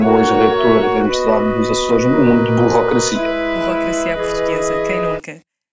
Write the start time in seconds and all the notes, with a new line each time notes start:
0.00 A#3 F#4 C#5 F#5
0.57 E5
0.81 F#5
1.05 B3 B4 D#5
2.11 A#3
3.12 G#3 E4 E5
4.15 E3 G#4 D#5